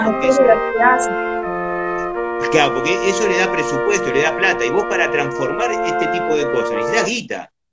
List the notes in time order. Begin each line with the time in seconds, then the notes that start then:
0.00 C4 G4 C5 D#5
0.40 A#3
0.74 A3 F4 F5
1.42 F3 A4 D#5
2.13 A#3 A#4 D5
5.34 D#5
5.65 A3 C5 F5
6.37 A#3 A#4 D5
6.74 A4